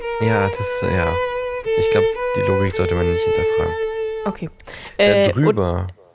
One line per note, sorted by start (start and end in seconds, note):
0.00 0.54 A#4
0.54 1.63 B4
1.63 2.15 A4
2.15 2.70 B4
2.72 4.35 A4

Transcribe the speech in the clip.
Ja, das, ja. Ich glaube, die Logik sollte man nicht hinterfragen. Okay. Äh, Äh, drüber.